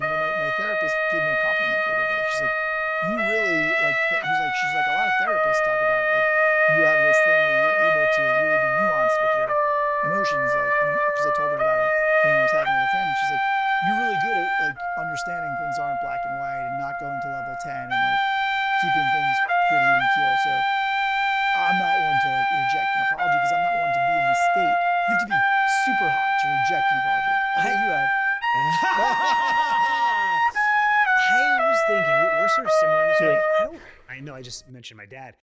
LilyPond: \new Staff \with { instrumentName = "trumpet" } { \time 4/4 \tempo 4 = 57 dis''2. e''4 | fis''4 dis''2.~ | dis''4 d''2 dis''4 | g''2 f''2~ |
f''4 g''4. f''8 g''4~ | g''2 f''2 | g''2. ais''4~ | ais''4 gis''8 fis''8 e''4 dis''4 | }